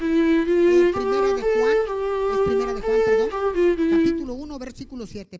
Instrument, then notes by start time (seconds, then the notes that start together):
viola
0.00 E4
0.46 F4
0.93 G4
1.41 A4
1.86 G4
2.83 A4
3.31 G4
3.54 F4
3.77 E4